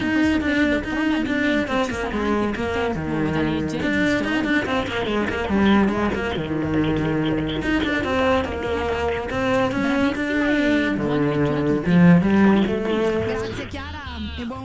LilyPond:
\new Staff \with { instrumentName = "cello" } { \time 4/4 \tempo 4 = 142 dis'4 d'4 dis'4 d'4 | c'8 ais8 gis4 ais4 dis4~ | dis4 d'4 dis'8 d'8 c'8 ais8 | gis8 ais8 g4 gis8 ais8 dis4~ |
dis2 dis'8 d'8 c'4 | ais2 c'4 cis'4 | d'2 d2 | f4 g4 a2 | }